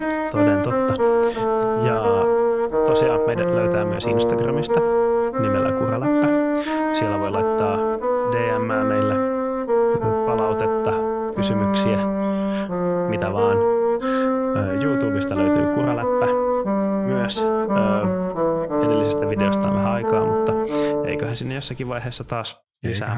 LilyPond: \new Staff \with { instrumentName = "bassoon" } { \time 4/4 \tempo 4 = 90 dis'8 d'8 c'8 ais8 a4 ais4 | dis4 f4 ais,4 ais4 | c'4 d'4 dis'4 a4 | b4 c'4. ais8 a4~ |
a4 g2 f4 | ais4 c'4 cis'4 d'4 | b4 g4 a8 g8 fis8 e8 | d4 g4 a4 d4 | }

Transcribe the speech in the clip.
Toden totta. Ja tosiaan meidän löytää myös Instagramista nimellä Kuraläppä. Siellä voi laittaa DM meille palautetta, kysymyksiä, mitä vaan. YouTubesta löytyy kuraläppä myös. Edellisestä videosta on vähän aikaa, mutta eiköhän sinne jossakin vaiheessa taas lisää Eikä.